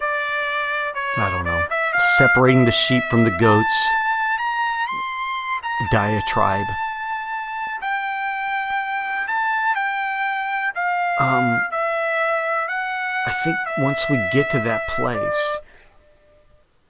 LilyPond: \new Staff \with { instrumentName = "trumpet" } { \time 4/4 \tempo 4 = 123 d''2 cis''4 d''8 e''8 | f''4 e''2 a''4~ | a''4 ais''4 c'''4. ais''8 | a''1 |
g''2. a''4 | g''2 f''2 | e''2 fis''2 | e''2. d''4 | }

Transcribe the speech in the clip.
I don't know, separating the sheep from the goats, diatribe. Um, I think once we get to that place,